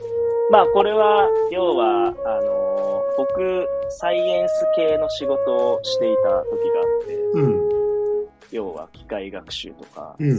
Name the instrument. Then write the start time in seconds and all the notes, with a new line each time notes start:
horn
0.00 A#4
0.91 A4
1.53 F4
2.15 C#5
3.99 D#5
5.19 C#5
5.83 C5
6.43 A#4
7.03 G#4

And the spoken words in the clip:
まあ、これは、要は、あの、僕、サイエンス系の仕事をしていた時があって、うん要は機械学習とか、うん。